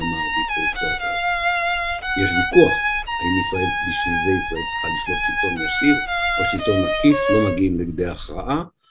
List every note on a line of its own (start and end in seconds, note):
0.00 0.48 A#5
0.48 0.73 G#5
0.75 0.99 F#5
0.99 2.01 F5
2.01 2.52 F#5
2.52 3.03 G#5
3.06 3.53 A#5
3.53 4.55 G#5
4.55 5.05 A#5
5.06 5.56 G#5
5.56 6.06 F#5
6.06 6.57 F5
6.58 7.09 D#5
7.10 7.61 C#5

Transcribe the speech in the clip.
המערבית לרצועת עזה. יש ויכוח האם ישראל, בשביל זה ישראל צריכה לשלוט שלטון ישיר או שלטון עקיף, לא מגיעים לכדי הכרעה,